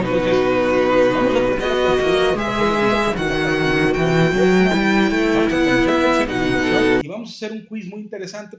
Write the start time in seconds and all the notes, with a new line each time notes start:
0.00 B2 D#4 F#4 B4
1.58 B3 F#4 B4 D#5
2.00 A#3
2.34 G#3 G#4 E5
3.16 D#3 F#4 F#5
3.93 E3 G5
4.31 F#3
4.70 G3 E4
5.10 A3
5.50 B3 F#5
5.87 E5
6.27 B2 D#4 F#5
6.62 A4